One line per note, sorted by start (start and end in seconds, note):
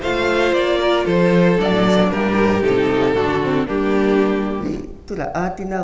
0.00 0.52 A3
0.00 1.56 F4
0.00 0.78 C5
0.00 0.54 F5
0.52 1.04 A#3
0.52 1.06 D5
0.80 1.04 A#4
1.04 1.58 F3
1.04 2.09 A4
1.04 1.59 C5
1.56 2.12 F#3
1.56 2.60 D4
1.56 2.10 D5
2.10 2.62 G3
2.10 3.14 G4
2.10 2.62 A#4
2.62 3.14 C3
2.62 3.15 D#4
2.62 3.67 A4
3.14 3.67 D3
3.14 3.42 D4
3.14 3.66 F#4
3.42 3.66 C4
3.66 4.73 G3
3.66 4.71 A#3
3.66 4.71 D4
3.66 4.72 G4